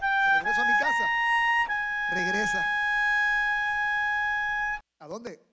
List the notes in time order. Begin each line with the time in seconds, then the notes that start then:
0.00 G5
0.43 G#5
0.83 A#5
1.67 G#5